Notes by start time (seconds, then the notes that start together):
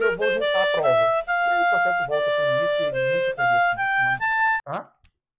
0.00 A#4
0.20 C5
0.40 D5
0.82 E5
1.26 F5
2.09 D5
2.92 C5
3.37 F5
3.76 G5
4.19 A5